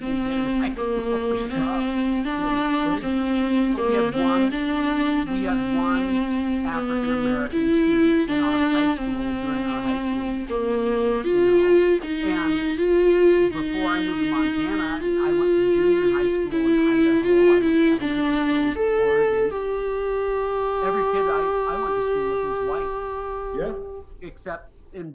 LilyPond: \new Staff \with { instrumentName = "viola" } { \time 4/4 \tempo 4 = 80 c'4 ais4 c'4 d'4 | c'4 ais8 c'8 d'4 c'4~ | c'4 b4 e'4 d'4 | c'2 ais4 f'4 |
dis'4 f'4 dis'2 | f'2 e'4 f'8 e'8 | d'4 a'4 g'2~ | g'1 | }